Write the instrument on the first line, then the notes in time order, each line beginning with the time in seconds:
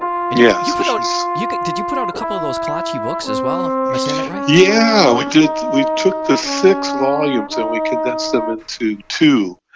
trombone
0.00 F4
2.17 E4
3.24 C4
4.30 C#4
5.37 D#4
6.43 C#4
7.50 D#4